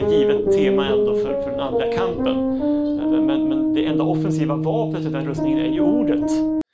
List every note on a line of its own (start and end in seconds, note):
0.00 0.40 G#3
0.45 0.86 G3
0.86 1.26 G#3
1.26 1.69 C#4
1.71 2.14 A#3
2.17 2.59 C4
2.59 3.00 D4
3.00 3.86 D#4
3.86 5.36 D#3
5.37 5.77 D#4
5.77 6.20 D4
6.21 6.61 D#4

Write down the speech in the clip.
givet tema ändå för, för den andliga kampen. Men, men, men det enda offensiva vapnet i den rustningen är ju ordet.